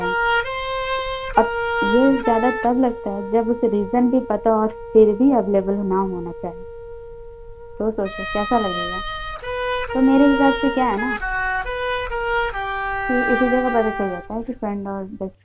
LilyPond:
\new Staff \with { instrumentName = "oboe" } { \time 4/4 \tempo 4 = 134 ais'4 c''2 ais'4~ | ais'4 a'4 ais'2~ | ais'1~ | ais'1~ |
ais'2 dis''2~ | dis''4 b'4 ais'2~ | ais'8 gis'8 fis'4 b'4 ais'4 | g'1 | }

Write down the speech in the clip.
है। और ये ज़्यादा तब लगता है जब उसे रीज़न भी पता और फिर भी अवेलेबल ना होना चाहिए तो सोचो, कैसा लगेगा? तो मेरे हिसाब से क्या है ना, कि इसी जगह पता चल जाता है कि फ्रेंड और बेस्ट